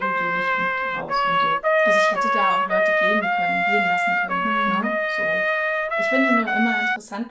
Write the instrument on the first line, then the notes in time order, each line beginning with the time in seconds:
trumpet
0.00 C5
1.08 C#5
1.63 D#5
2.15 C#5
2.69 D#5
3.21 F5
4.28 C#5
4.82 D#5
5.90 E5
6.46 F#5